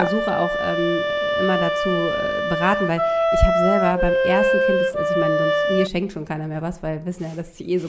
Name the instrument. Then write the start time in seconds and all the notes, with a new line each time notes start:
clarinet
0.00 D5
2.96 E5
3.94 C5
4.93 D5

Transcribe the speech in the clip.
versuche auch ähm, immer dazu äh, beraten, weil ich habe selber beim ersten Kind, das, also ich meine, sonst mir schenkt schon keiner mehr was, weil wir wissen ja, dass ich eh so